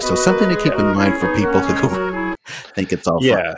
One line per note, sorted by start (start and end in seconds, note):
0.00 0.24 B3
0.00 0.48 F#4
0.00 0.71 B4
0.00 0.94 D#5
0.25 0.49 A#3
0.49 0.96 G#3
0.49 0.69 G#4
0.69 0.93 F#4
0.69 0.96 A#4
0.94 1.19 C#4
0.94 1.18 E4
0.94 1.42 G#4
0.94 2.35 C#5
1.19 1.39 B3
1.19 1.43 D#4
1.39 1.62 A#3
1.39 1.89 C#4
1.39 1.64 F#4
1.64 1.89 G#3
1.64 1.88 G#4
1.88 2.35 F#3
1.88 2.12 F#4
1.88 2.12 A#4
2.12 2.35 E4
2.12 2.35 G#4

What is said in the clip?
So something to keep in mind for people who think it's all Yeah.